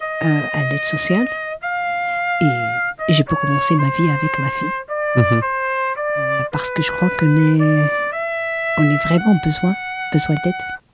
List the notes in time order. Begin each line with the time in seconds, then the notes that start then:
0.00 D#5
1.61 F5
2.97 D#5
3.27 C#5
3.78 C5
4.88 D5
5.41 C5
5.96 D5
6.52 B4
7.58 D5
8.12 E5
9.17 F#5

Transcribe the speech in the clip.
un aide sociale et je peux commencer ma vie avec ma fille Mhm. euh, parce que je crois qu'on est, on est vraiment besoin, besoin d'aide.